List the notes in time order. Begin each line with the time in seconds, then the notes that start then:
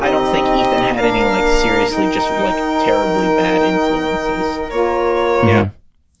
0.00 C4 D#4 G4 D#5
0.96 A#3 D4 A#4 F5
1.89 D#4 G5
2.85 D#3
4.70 A#3 F4 C#5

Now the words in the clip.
I don't think Ethan had any like seriously just like terribly bad influences. Yeah.